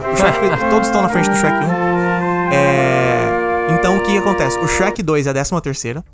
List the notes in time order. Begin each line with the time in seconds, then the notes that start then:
0.00 C4 G4 C5 E5
0.28 A#3
0.54 A3 C4 F5
1.09 G3 D4 A#4 G5
1.39 E4
1.65 F3 F4 A4 A5
1.94 A#4
2.20 C5
2.46 G5
2.75 A#3 D5 F5
3.86 A#5